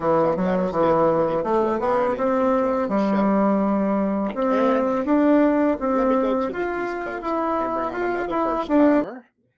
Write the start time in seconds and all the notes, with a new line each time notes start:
0.00 E3
0.36 F#3
0.71 E3
1.43 A3
1.79 B3
2.17 C4
2.88 G3
4.34 C4
5.05 D4
5.79 C4
6.52 F4
7.21 E4
7.92 F4
8.29 E4
8.68 D4